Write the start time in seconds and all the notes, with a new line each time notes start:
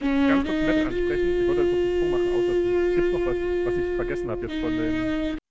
0.01 C#4
0.44 D#4
0.90 F4
4.48 D#4